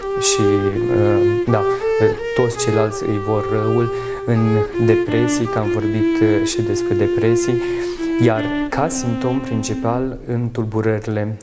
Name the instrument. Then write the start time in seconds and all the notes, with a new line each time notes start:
viola
0.00 G4
0.74 F4
1.47 G4
1.80 A4
2.18 A#4
2.55 G#4
2.89 G4
4.34 G#4
4.73 F4
5.06 D4
5.44 G4
5.64 F4
5.79 E4
6.52 F4
7.98 E4
8.35 D4
8.69 C4